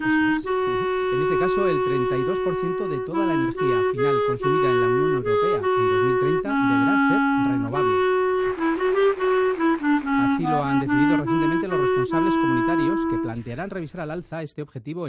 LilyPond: \new Staff \with { instrumentName = "clarinet" } { \time 4/4 \tempo 4 = 144 dis'4 fis'2.~ | fis'2.~ fis'8 e'8~ | e'8 fis'4 gis'4 fis'4.~ | fis'8 gis'4 fis'2 cis'8~ |
cis'2~ cis'8 fis'4.~ | fis'8 e'8 fis'8 g'8 fis'4 e'8 d'8 | cis'4 b8 cis'8 d'4 e'4 | fis'4 e'2. | }